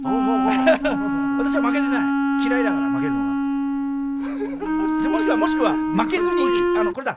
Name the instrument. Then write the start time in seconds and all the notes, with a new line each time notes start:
clarinet
0.00 C4
0.77 C#4
4.61 D#4
6.15 F4